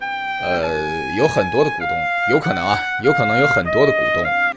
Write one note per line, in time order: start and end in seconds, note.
0.00 0.61 G5
0.62 1.80 G#5
1.80 2.41 F5
2.42 3.03 F#5
3.03 3.64 F5
3.64 4.24 D#5
4.24 4.52 F5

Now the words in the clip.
呃，有很多的股东，有可能啊，有可能有很多的股东。